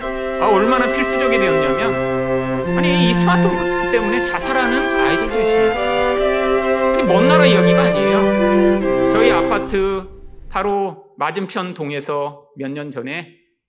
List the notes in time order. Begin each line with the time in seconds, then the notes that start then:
0.00 C4 G4 C5 E5
1.79 C3
2.63 F3 F4 A5
3.54 F4
4.40 E4 G4 G5
5.30 A3 A4 F5
5.72 B3 G4 D5
6.19 C4 E5
6.61 C5
7.06 F3 A4 D5
7.92 G3 G4 B4
8.37 F4
8.80 C3 E4 G4 C5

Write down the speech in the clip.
아, 얼마나 필수적이 되었냐면, 아니, 이 스마트폰 때문에 자살하는 아이들도 있습니다. 아니, 먼 나라 이야기가 아니에요. 저희 아파트 바로 맞은편 동에서 몇 년 전에